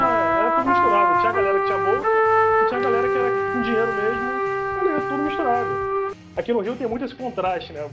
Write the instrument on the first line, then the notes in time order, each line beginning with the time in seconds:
trombone
0.00 E4
0.66 F4
1.33 G4
2.03 A4
2.72 G4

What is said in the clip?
Era tudo misturado. Tinha a galera que tinha bolsa e tinha a galera que era com dinheiro mesmo. Ali, tudo misturado. Aqui no Rio tem muito esse contraste, né?